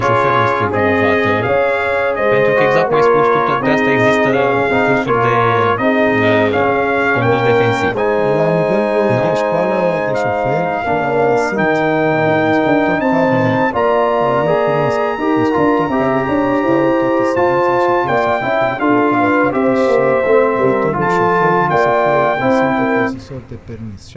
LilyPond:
<<
  \new Staff \with { instrumentName = "trumpet" } { \time 4/4 \tempo 4 = 83 cis''4 dis''4 f''4 dis''4 | cis''4 dis''4 f''4 cis''4 | dis''4 f''4 g''4 gis''4~ | gis''2 f''2 |
g''2 a''4 ais''4~ | ais''1 | a''4 g''4 f''4 e''4~ | e''4 a''4 g''2 | }
  \new Staff \with { instrumentName = "horn" } { \time 4/4 gis'2 cis''4 c''4 | ais'4 gis'2 ais'4 | gis'2 ais'4 c''4~ | c''2. ais'4~ |
ais'2 c''4 d''4~ | d''4 ais'4 e''8 cis''8 c''4~ | c''4 d''8 e''8 a'8 b'8 c''4~ | c''8 ais'8 a'4 d''4 c''8 ais'8 | }
  \new Staff \with { instrumentName = "trombone" } { \time 4/4 f'4 gis'2~ gis'8 fis'8 | f'4 dis'4 cis'8 dis'8 f'4 | dis'4 cis'2 dis'4~ | dis'2. d'4 |
dis'2. f'4 | gis'4 g'8 f'8 g'2 | f'4. e'8 f'4 g'4 | c'4 f'2 e'4 | }
  \new Staff \with { instrumentName = "tuba" } { \time 4/4 cis'4 c'4 cis'4 gis4 | ais4 c'4 cis'8 c'8 ais4 | c'4 cis'4 ais4 gis4~ | gis2. ais4 |
dis4 dis'8 d'8 c'4 ais4~ | ais4 dis'8 d'8 c'8 d'8 e'4 | f'4 ais8 cis'8 d'4 c'8 ais8 | a8 g8 f4 ais4 c'4 | }
>>